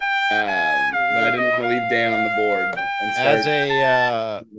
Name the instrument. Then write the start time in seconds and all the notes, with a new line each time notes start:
trumpet
0.00 G5
0.46 G#5
0.92 F5
1.37 D#5
1.62 F5
2.76 G5
3.68 A5